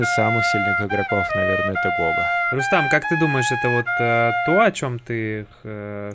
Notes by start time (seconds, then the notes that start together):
0.00 F5
0.88 G5
1.08 F5
1.29 D#5
1.74 F5
2.58 G5
3.01 G#5
3.85 F5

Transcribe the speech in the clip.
из самых сильных игроков, наверное, это Гога. Рустам, как ты думаешь, это вот э, то, о чем ты, э,